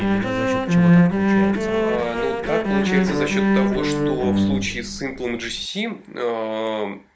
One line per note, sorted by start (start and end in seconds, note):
0.00 0.22 G3
0.23 0.67 C4
0.67 1.10 F3
1.10 1.54 G3
1.55 1.99 A3
1.99 2.43 A#3
2.46 2.65 A3
2.65 2.85 G3
2.85 3.07 F#3
3.11 3.29 D3
3.29 3.74 G3
3.75 4.19 D3
4.21 4.65 G2